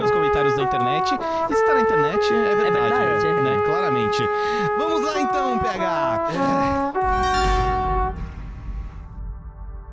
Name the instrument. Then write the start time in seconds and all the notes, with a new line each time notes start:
trombone
0.00 G#4
0.60 F#4
1.19 E4
1.50 A4
2.12 G#4
5.13 F#4
5.78 E4
6.33 C#4
6.94 F#4